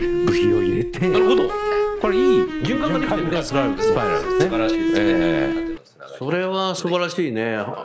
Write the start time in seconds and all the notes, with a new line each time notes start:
0.00 F4
1.01 F#4
1.48 G#4
2.02 F#4
2.47 D#4
3.50 C#4
3.78 A4
3.98 G#4
4.23 F#4
4.50 E4